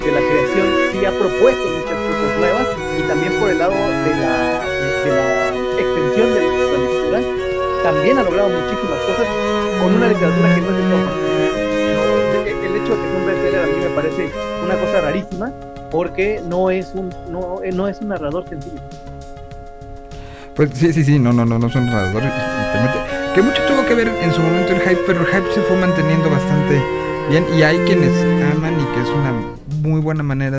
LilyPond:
<<
  \new Staff \with { instrumentName = "violin" } { \time 4/4 \tempo 4 = 65 b'8 cis''8 dis''4 e''4 fis''4 | gis''4 fis''8 e''8 dis''2 | cis''4 dis''2 cis''8 dis''8~ | dis''4. cis''2 dis''8~ |
dis''8 f''2.~ f''8~ | f''2.~ f''8 fis''8 | gis''4 fis''4 f''4 cis''4~ | cis''4 c''2 ais'4 | }
  \new Staff \with { instrumentName = "violin" } { \time 4/4 fis'4 b'2. | e''8 dis''8 cis''4 b'2 | cis''4 b'2 cis''4~ | cis''8 c''4 gis'2 c''8~ |
c''8 cis''2.~ cis''8~ | cis''1 | dis''4 cis''4 c''4. a'8 | ais'2 a'4 f'4 | }
  \new Staff \with { instrumentName = "viola" } { \time 4/4 dis'8 e'8 fis'4 gis'4 fis'4 | e'4 fis'2.~ | fis'2 gis'4. ais'8 | fis'8 dis'8 gis'16 fis'16 f'2 gis'8~ |
gis'1~ | gis'1~ | gis'4 cis'8 dis'8 f'2 | fis'2 f'8 dis'8 d'4 | }
  \new Staff \with { instrumentName = "cello" } { \time 4/4 b2 gis4 dis4 | cis8 b8 ais4 b2 | ais4 b8 ais8 gis8 fis8 f8 fis8 | dis8 gis4 cis2 gis8~ |
gis8 cis'2.~ cis'8~ | cis'1 | c'4 ais4 a4 ais4 | fis4 dis4 f4 ais,4 | }
>>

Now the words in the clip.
de la creación sí ha propuesto muchas cosas nuevas y también por el lado de la, eh, de la extensión de la lectura también ha logrado muchísimas cosas con una literatura que no es del todo fácil. ¿eh? No, de- el hecho de que sea un bestseller a mí me parece una cosa rarísima porque no es un, no, eh, no es un narrador sencillo. Pues sí, sí, sí, no, no, no, no es un narrador y, te mete. Que mucho tuvo que ver en su momento el hype, pero el hype se fue manteniendo bastante bien. Y hay quienes aman y que es una muy buena manera